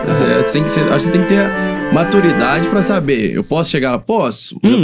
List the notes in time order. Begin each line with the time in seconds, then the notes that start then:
0.00 B3 E4 A4 C5
0.30 A3
0.51 G#3 E4 B4 D5
1.02 A3 A4 C5
1.27 G3
1.51 F#3 D4 D5
1.79 D3 C5
1.99 G3 G4 B4
2.28 A3
2.50 C4 E4 A4
2.74 A3 C4 B4
2.87 C5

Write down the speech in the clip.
Pois é, você tem que ser, acho que você tem que ter maturidade pra saber. Eu posso chegar lá, posso, mas eu Uhum.